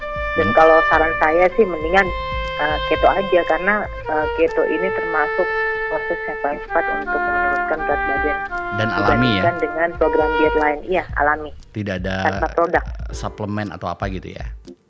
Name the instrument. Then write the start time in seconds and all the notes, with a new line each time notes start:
oboe
0.00 D5
1.50 C5
4.04 A#4
4.46 A4
6.68 G4
7.05 F4
7.77 G4
8.49 F4
10.01 A#4